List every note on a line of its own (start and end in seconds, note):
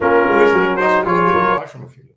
0.00 0.27 A#3
0.00 0.80 C#4
0.00 0.52 F4
0.00 0.76 A#4
0.27 0.52 G#3
0.52 1.05 F#3
0.52 1.07 F#4
0.76 1.05 D#4
0.76 1.03 C5
1.05 1.32 F3
1.05 1.58 F4
1.05 1.32 G#4
1.05 1.58 C#5
1.32 1.58 F#3
1.32 1.58 A#4